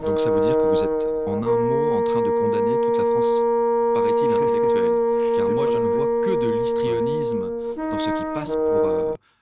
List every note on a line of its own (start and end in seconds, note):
0.00 1.41 D#3
1.43 7.75 A#3
7.75 8.46 D#4
8.46 9.15 D#3